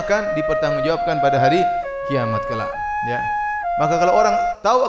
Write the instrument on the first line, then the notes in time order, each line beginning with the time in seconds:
flute
0.00 D#5
0.93 F5
1.83 C#5
2.71 G#5
3.63 F5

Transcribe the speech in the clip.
akan dipertanggungjawabkan pada hari kiamat kelak. Ya. Maka kalau orang tahu